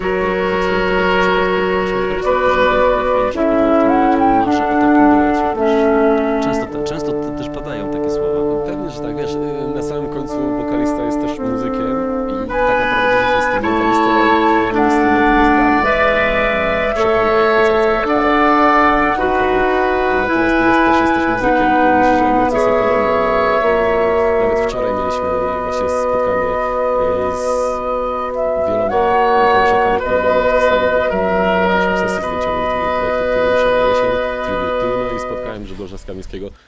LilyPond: <<
  \new Staff \with { instrumentName = "flute" } { \time 4/4 \tempo 4 = 54 cis''2 d''4 e''8 fis''16 g''16 | fis''4 e''4 fis''2~ | fis''2.~ fis''16 gis''8.~ | gis''16 a''4 fis''4 e''4.~ e''16~ |
e''16 fis''2 gis''4 fis''8.~ | fis''16 e''2 dis''4.~ dis''16~ | dis''4. e''8 fis''4 dis''4 | e''8 dis''2.~ dis''8 | }
  \new Staff \with { instrumentName = "oboe" } { \time 4/4 ais'2 b'4 a'4~ | a'1~ | a'2.~ a'16 b'8.~ | b'16 cis''4 d''2 cis''8.~ |
cis''16 d''4 b'2~ b'8.~ | b'16 cis''2 b'4.~ b'16~ | b'2 cis''4 b'4 | ais'4 b'2. | }
  \new Staff \with { instrumentName = "clarinet" } { \time 4/4 fis'2. e'4 | d'4 cis'4 d'2~ | d'1~ | d'16 e'4 d'4 b'4 a'8.~ |
a'4~ a'16 fis'4 e'4 dis'8.~ | dis'16 gis'4 fis'2~ fis'8.~ | fis'1~ | fis'1 | }
  \new Staff \with { instrumentName = "bassoon" } { \time 4/4 fis2 b4 cis'4 | d'4 a4 d2~ | d4~ d16 d'4 c'4 b8.~ | b16 a2 gis4 a8.~ |
a16 d'4 dis'4 e'4 b8.~ | b4~ b16 ais4 b4.~ b16~ | b2 ais4 b4 | fis4 b2. | }
>>